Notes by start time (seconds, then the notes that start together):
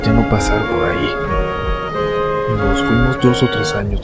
0.00 C#4 G#4 F5
0.32 C4 D#4
0.62 A#3 F4 C#5
0.94 G#3
1.12 G#4
1.26 F#3 A#4 D#5
1.93 G#3 G#4 C5
2.56 C#4 C#5 F5
3.18 C4 A#4 F#5
3.49 A#3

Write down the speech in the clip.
ya no pasar por ahí. Nos fuimos dos o tres años